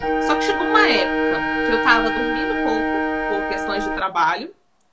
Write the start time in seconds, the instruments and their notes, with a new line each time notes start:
0.00 bassoon D#3, clarinet D#4, oboe A#4, flute G5
2.52 bassoon D#4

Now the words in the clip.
Só que chegou uma época que eu tava dormindo pouco, por questões de trabalho,